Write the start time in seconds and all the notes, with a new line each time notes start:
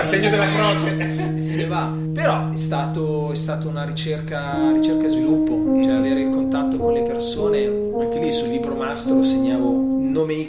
0.00 D#3
4.52 D#4
5.64 C4
6.79 A#3
7.36 G#3
7.92 A#3
9.05 C4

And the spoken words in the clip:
il segno della croce. e se ne va. Però è stato, è stato una ricerca, ricerca e sviluppo, cioè Mhm. avere il contatto con le persone. Anche lì sul libro mastro segnavo nome